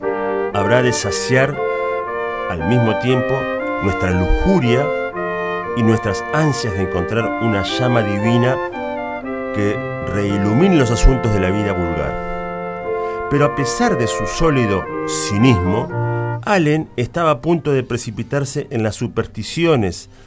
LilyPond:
<<
  \new Staff \with { instrumentName = "trumpet" } { \time 4/4 \tempo 4 = 117 g'4 d''2 f''4 | d''4 g''4 dis''4 f''4 | g''4 f''4 dis''4 d''4~ | d''2 f''4 g''4 |
a''4 g''8 f''8 e''2 | f''1~ | f''2 d''4 dis''4 | d''4 c''2 ais'4 | }
  \new Staff \with { instrumentName = "horn" } { \time 4/4 d'4 a'4 ais'4 c''4 | ais'8 c''8 d''4 c''4. ais'8~ | ais'4 c''4 a'4 ais'4~ | ais'2 d''4 c''4~ |
c''4 d''4 c''2~ | c''1~ | c''2 ais'4 c''4 | ais'2 a'4 f'4 | }
  \new Staff \with { instrumentName = "trombone" } { \time 4/4 ais4 d'4 g'4 f'4~ | f'4 d'4 g'4 f'4 | dis'8 d'8 c'4 f'2~ | f'4 g'4 f'4 g'4 |
f'4 d'4 g'2 | a'1~ | a'4 f'2.~ | f'4 g'4 f'8 dis'8 d'4 | }
  \new Staff \with { instrumentName = "tuba" } { \time 4/4 g4 fis4 g4 a4 | ais4 b4 c'4 d'4 | dis'4 a4 f4 ais4~ | ais4 g4 d'4 e'4 |
f'4 b4 c'4 c4 | f1~ | f4 a4 ais4 a4 | ais4 dis4 f4 ais,4 | }
>>